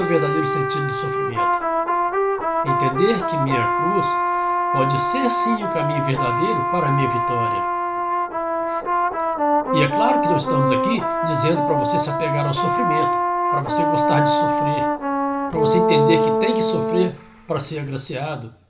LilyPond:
\new Staff \with { instrumentName = "trombone" } { \time 4/4 \tempo 4 = 112 g'2~ g'8 f'8 e'8 f'8 | g'8 e'8 f'8 g'8 e'8 f'4.~ | f'2~ f'8 e'4 f'8~ | f'2.~ f'8 e'8~ |
e'8 f'8 e'8 d'8 c'8 d'4 c'8~ | c'8 e'4 d'4 e'4 f'8~ | f'4. d'2~ d'8 | cis'4 a2. | }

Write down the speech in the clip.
é o verdadeiro sentido do sofrimento. Entender que minha cruz pode ser sim o caminho verdadeiro para a minha vitória. E é claro que não estamos aqui dizendo para você se apegar ao sofrimento, para você gostar de sofrer, para você entender que tem que sofrer para ser agraciado,